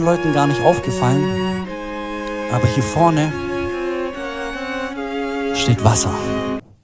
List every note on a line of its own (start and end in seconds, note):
0.00 0.82 A#3
0.00 0.82 F4
0.00 1.64 C#5
0.00 0.82 G#5
0.82 1.66 F#3
0.82 1.64 F#4
0.82 1.64 A#5
1.64 3.28 G#3
1.64 3.28 D#4
1.64 3.28 C5
1.64 4.13 G#5
3.28 3.69 C#4
3.28 4.11 F4
3.28 4.95 C#5
3.72 4.13 C4
4.13 4.54 A#3
4.13 6.19 C#4
4.13 4.95 F#5
4.54 4.92 C4
4.92 5.74 C#4
4.92 5.76 G#4
4.92 5.77 F5
5.76 6.59 G#3
5.76 6.58 F#4
5.76 6.59 D#5
6.20 6.60 C4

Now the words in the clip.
Leuten gar nicht aufgefallen, aber hier vorne steht Wasser.